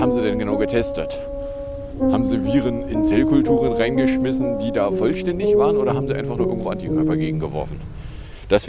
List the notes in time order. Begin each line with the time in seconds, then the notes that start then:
0.00 B3
0.48 C#4
1.99 C4
2.44 C#4
2.94 D#4
3.45 A#3
3.94 C4
4.39 C#4
4.88 F#3
5.40 G#3
5.88 C#3
6.37 F#3
6.86 D#3